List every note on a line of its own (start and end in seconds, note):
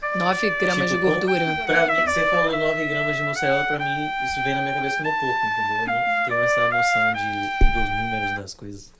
0.02 1.27 D5
1.27 1.67 G5
1.67 1.88 F#5
1.88 2.07 E5
2.07 2.49 D5
2.52 3.35 E5
3.35 3.77 F#5
3.79 5.03 G5
5.03 5.87 A5
5.87 6.29 F5
6.30 6.71 D5
6.71 7.13 F5
7.14 8.40 G5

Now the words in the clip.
9 gramas Tipo, de gordura. com- Pra Gordura mim, tem- você falou 9 gramas de mussarela, pra mim isso vem na minha cabeça como pouco, entendeu? Eu não Uhum. tenho essa noção de, dos números das coisas.